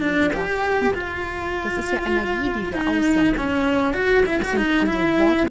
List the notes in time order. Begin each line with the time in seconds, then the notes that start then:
0.00 D4
0.33 G4
0.94 F4
2.73 D#4
3.37 C#4
3.93 F#4
4.25 E4
4.42 F#4
4.56 D#4
4.86 E4